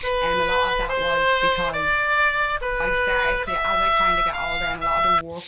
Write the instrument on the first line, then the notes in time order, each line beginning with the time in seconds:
oboe
0.03 B4
0.89 C5
1.72 D5
2.61 B4
3.46 E5
4.32 F5
4.80 E5